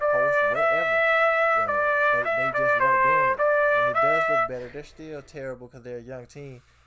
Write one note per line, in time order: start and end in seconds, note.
0.00 0.55 D5
0.55 1.67 E5
1.67 2.23 D5
2.24 2.53 E5
2.53 2.79 D5
2.79 3.36 C5
3.38 3.94 D5
3.94 4.51 E5